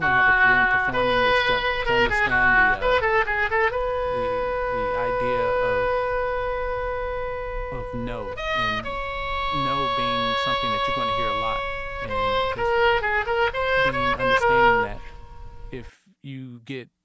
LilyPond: \new Staff \with { instrumentName = "oboe" } { \time 4/4 \tempo 4 = 129 fis'2 b'2 | ais'8 gis'8 fis'4 b'8 a'8 gis'8 a'8 | b'1~ | b'1~ |
b'2 dis''4 cis''4~ | cis''1~ | cis''2 c''4 ais'4 | gis'8 ais'8 c''4 cis''8 c''8 ais'4 | }